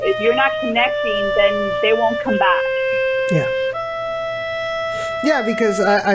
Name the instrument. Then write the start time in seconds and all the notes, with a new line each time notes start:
clarinet
0.00 D#5
0.75 D5
2.25 C5
3.72 E5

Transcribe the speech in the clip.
If you're not connecting, then they won't come back. Yeah. Yeah, because I,